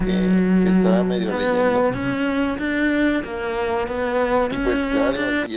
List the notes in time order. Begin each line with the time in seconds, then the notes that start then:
0.00 F#3
1.30 B3
1.93 C#4
2.58 D4
3.24 A#3
3.87 B3
4.50 C#4
5.15 D4